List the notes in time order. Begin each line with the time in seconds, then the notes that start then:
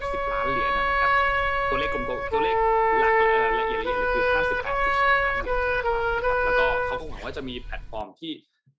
0.00 C#5
2.31 A4
3.85 B4
4.65 C#5
5.46 B4
5.83 A#4
6.22 B4